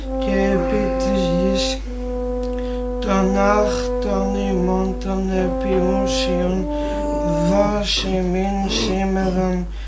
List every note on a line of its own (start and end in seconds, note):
0.00 1.82 C4
1.85 5.30 B3
5.30 6.52 C4
6.54 7.75 D4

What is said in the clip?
και επί της γης, των άχτων ημών των επιούσιων, δώσε μην σήμερον